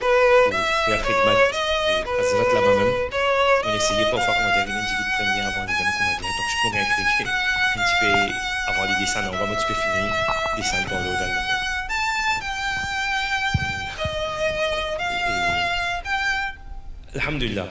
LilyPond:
\new Staff \with { instrumentName = "violin" } { \time 4/4 \tempo 4 = 116 b'4 e''4 cis''4 dis''4 | b'2 cis''4 dis''4 | f''4 fis''2 gis''4 | ais''4 gis''4 fis''4 f''4 |
fis''2 e''2~ | e''8 fis''16 g''16 fis''2 a''4 | g''2. dis''4~ | dis''4 f''2 g''4 | }